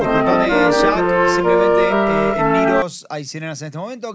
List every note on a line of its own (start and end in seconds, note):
0.00 0.25 A3
0.00 0.49 C4
0.00 0.23 C5
0.00 0.49 D#5
0.23 0.48 F3
0.23 0.47 A4
0.47 0.94 A#3
0.47 0.72 D4
0.47 0.70 F4
0.47 0.96 D5
0.70 0.93 D#4
0.70 0.94 G4
0.93 1.41 F3
0.93 1.88 F4
0.93 1.43 A4
0.93 1.43 C5
1.43 1.89 A#3
1.43 2.37 A#4
1.43 1.89 D5
1.88 2.36 G3
1.88 2.35 G4
1.88 2.82 E5
2.35 2.82 A3
2.35 2.82 C#4
2.35 2.60 A4
2.63 2.82 G4